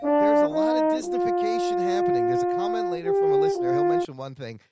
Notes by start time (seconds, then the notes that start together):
0.02 D4
0.50 D#4
1.02 F4
3.03 G4
3.54 F4